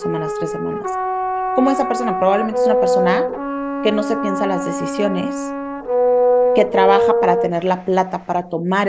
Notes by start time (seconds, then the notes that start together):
0.00 G#4
0.83 F#4
2.49 B3
3.34 C#4
5.84 B3
6.68 A#3